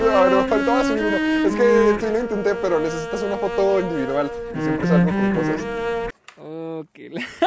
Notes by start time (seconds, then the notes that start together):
0.00 C4
0.48 C#4
0.98 D#4
1.48 G#3
2.00 A#3
4.54 D#3
4.82 F3
5.10 G3
5.35 D#3
5.58 A#3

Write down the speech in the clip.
a ver, ahorita voy a subir uno. Es que sí lo intenté, pero necesitas una foto individual y siempre salgo con cosas. Ok.